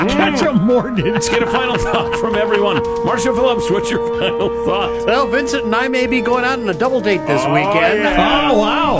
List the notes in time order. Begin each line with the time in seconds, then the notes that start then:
0.00 G3
0.48 G#3
0.99 A#3
6.97 D#4
7.95 D4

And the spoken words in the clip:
Catch a mortgage. Let's get a final thought from everyone. Marshall Phillips, what's your final thought? Well, Vincent and I may be going out on a double date this Oh, weekend. yeah. Oh, wow.